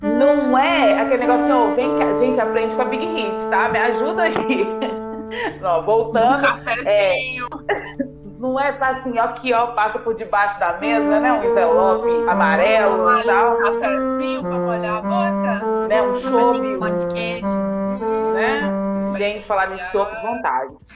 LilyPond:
\new Staff \with { instrumentName = "bassoon" } { \time 4/4 \tempo 4 = 100 d'4 cis'4 d'4 d4 | a1~ | a4 d2.~ | d1~ |
d2 d'4 ais8 a8 | ais8 g8 a4 ais4 c'4 | f4 g4 a8 b8 c'4 | f4 g4 a4 g4 | }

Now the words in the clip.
Não é aquele negócio, ó, vem que a gente aprende com a Big Hit, tá? Me ajuda aí. Ó, voltando. Um é, Não é tá assim, ó, aqui, ó, passa por debaixo da mesa, né? Um envelope amarelo e tal. Um cafezinho pra molhar a boca. Né? Um chope, Pão de queijo. Uhum. Né? Gente, falar nisso, chope, vontade.